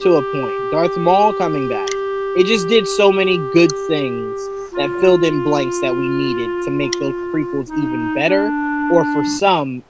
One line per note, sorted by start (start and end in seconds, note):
0.00 4.70 G4
4.71 7.65 F4
7.65 8.24 D#4
8.24 9.40 D4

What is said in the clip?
to a point, Darth Maul coming back it just did so many good things that filled in blanks that we needed to make those prequels even better or for some